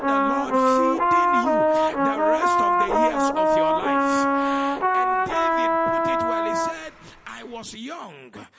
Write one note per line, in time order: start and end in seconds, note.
0.00 0.48 C#4
0.49 0.97 C4
0.99 1.44 F4
1.44 1.92 D#4
1.93 2.16 C#4
2.16 2.40 D#4
2.40 2.88 F4
2.92 3.12 D#4
3.12 3.34 C#4
3.34 3.82 D#4
3.84 4.80 C#4
4.81 5.29 F#4
5.30 6.74 E4